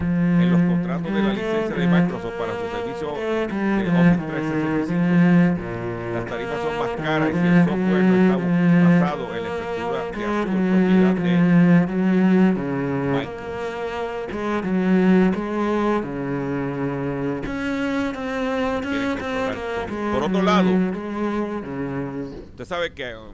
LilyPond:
\new Staff \with { instrumentName = "cello" } { \time 4/4 \tempo 4 = 86 f4. g8 a8 f8 ais4~ | ais8 a8 g8 f8 dis4 f4 | ais,4 ais4 dis8 f8 fis4 | f4 ais4. gis8 fis4 |
f4 fis4 cis4 ais4~ | ais8 gis8 fis4 gis4 cis4~ | cis4 cis'4 c'4 cis'8 c'8 | ais8 gis8 fis4 gis4 cis4 | }